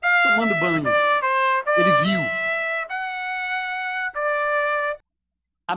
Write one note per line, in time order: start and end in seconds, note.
0.02 0.40 F5
0.40 0.82 E5
0.84 1.22 D5
1.22 1.63 C5
1.66 2.05 D5
2.05 2.87 E5
2.89 4.13 F#5
4.14 4.97 D5